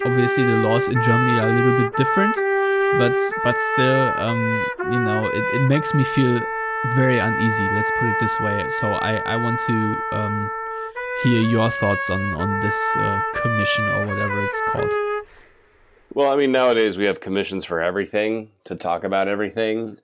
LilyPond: \new Staff \with { instrumentName = "trumpet" } { \time 4/4 \tempo 4 = 126 g'2 a'4 g'4 | a'4 g'2 a'4~ | a'4 b'4 fis'4 b'4 | a'1~ |
a'1~ | a'2. b'4 | cis''2 a'2 | d''4. cis''8 b'8 a'8 gis'4 | }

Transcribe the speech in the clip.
Obviously, the laws in Germany are a little bit different, but but still, um, you know, it, it makes me feel very uneasy. Let's put it this way. So I I want to um hear your thoughts on on this uh, commission or whatever it's called. Well, I mean, nowadays we have commissions for everything to talk about everything.